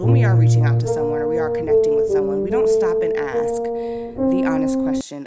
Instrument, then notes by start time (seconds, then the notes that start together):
tuba
0.02 A#2
0.84 A#3
1.67 A3
2.08 G3
2.49 A3
3.31 A#3
4.17 C4